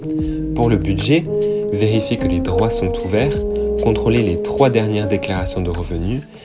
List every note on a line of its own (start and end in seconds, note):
0.00 1.24 D#3
1.25 1.87 G#3
1.90 2.18 C#4
2.18 2.49 C4
2.50 3.12 A#3
3.14 4.99 G#3
5.00 5.59 C#4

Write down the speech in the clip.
Pour le budget, vérifiez que les droits sont ouverts, contrôlez les trois dernières déclarations de revenus